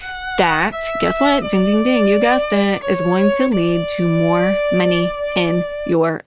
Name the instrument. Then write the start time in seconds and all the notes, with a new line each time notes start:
violin
0.00 F#5
0.72 E5
1.41 D5
2.81 C#5
3.52 D5